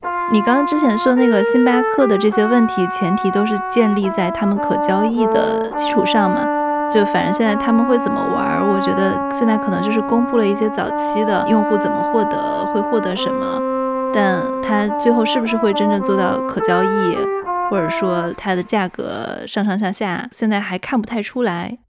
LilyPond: \new Staff \with { instrumentName = "trombone" } { \time 4/4 \tempo 4 = 105 f'2 ais'4 a'8 g'8 | fis'2. e'4 | d'4 a4 d'2~ | d'4 cis'2.~ |
cis'2. d'4~ | d'2. c'4~ | c'2 d'4 e'8 d'8 | c'4 a'4 g'8 f'8 e'4 | }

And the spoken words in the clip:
你刚刚之前说那个星巴克的这些问题，前提都是建立在他们可交易的基础上嘛？就反正现在他们会怎么玩，我觉得现在可能就是公布了一些早期的用户怎么获得，会获得什么，但它最后是不是会真正做到可交易，或者说它的价格上上下下，现在还看不太出来。